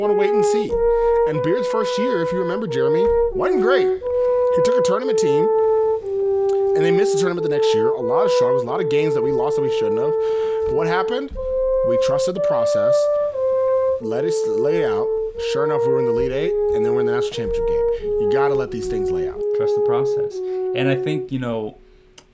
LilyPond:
\new Staff \with { instrumentName = "horn" } { \time 4/4 \tempo 4 = 90 gis'4 ais'4 b'2 | ais'4 fis'4 b'4. a'8~ | a'4 g'2 a'4 | b'4 a'2.~ |
a'4 c''4. d''4. | c''4 a'2 ais'4~ | ais'8 gis'4. ais'4 gis'4 | fis'4 gis'4. fis'4. | }